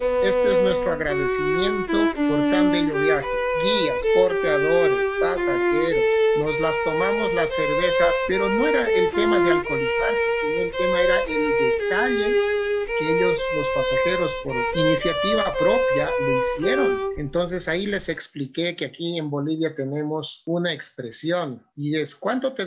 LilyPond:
\new Staff \with { instrumentName = "violin" } { \time 4/4 \tempo 4 = 112 b2 fis'4. e'8 | d'4. g'8 b'4. a'8 | g'2 f'4 a'4 | ais'2 c''4. ais'8~ |
ais'8 a'8 f'4 ais'2 | c''4 ais'4 gis'2 | ais'4 c''2 ais'8 c''8 | d''4 c''4 b'4 g'4 | }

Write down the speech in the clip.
este es nuestro agradecimiento por tan bello viaje. Guías, porteadores, pasajeros, nos las tomamos las cervezas, pero no era el tema de alcoholizarse, sino el tema era el detalle que ellos, los pasajeros, por iniciativa propia, lo hicieron. Entonces ahí les expliqué que aquí en Bolivia tenemos una expresión y es, ¿cuánto te